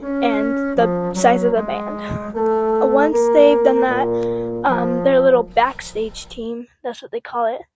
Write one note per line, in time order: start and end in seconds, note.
0.00 0.76 C#4
0.76 1.14 F3
1.14 1.53 F#3
1.55 2.33 G#3
2.33 3.11 A3
3.11 3.87 A#3
3.87 4.65 A#2
4.68 5.46 F3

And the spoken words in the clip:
and the size of the band. Once they've done that, um, their little backstage team, that's what they call it.